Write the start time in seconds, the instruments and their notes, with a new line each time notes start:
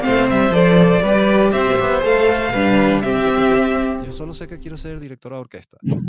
0.00 cello A3, viola C4, violin C5 F5
0.29 cello G3, violin E5
0.50 cello F3, viola A4, violin D5
1.02 cello G3, viola G4, violin B4
1.52 cello C4, violin C5 E5
1.80 cello B3
2.01 cello A3, viola A4, violin F5
2.52 cello G3, viola D4, violin B4
3.01 viola C4, cello C4, violin G4 E5